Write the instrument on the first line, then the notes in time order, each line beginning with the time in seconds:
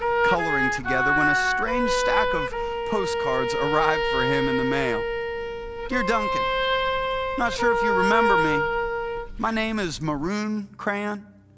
oboe
0.00 A#4
0.37 G#4
0.84 F#4
1.66 B4
2.51 A#4
5.90 C5
7.58 A#4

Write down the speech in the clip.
coloring together when a strange stack of postcards arrived for him in the mail. Dear Duncan, not sure if you remember me. My name is Maroon Crayon.